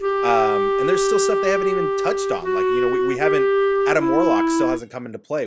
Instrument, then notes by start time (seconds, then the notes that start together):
clarinet
0.00 G4
2.42 F#4
3.19 G4
3.97 E4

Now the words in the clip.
Um, and there's still stuff they haven't even touched on. Like, you know, we, we haven't Adam Warlock still hasn't come into play.